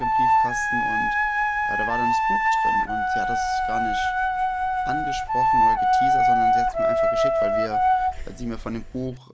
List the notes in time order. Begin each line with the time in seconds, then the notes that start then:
0.00 A5
0.48 G#5
1.89 A5
2.86 F#5
5.27 A5
5.75 F#5
6.72 E5
7.66 F#5